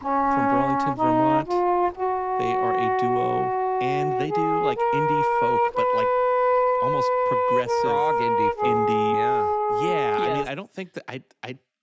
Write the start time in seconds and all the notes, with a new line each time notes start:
0.01 C#4
0.95 D#4
1.43 F4
1.94 F#4
4.27 G#4
4.75 A#4
5.74 B4
7.65 A#4
8.54 G#4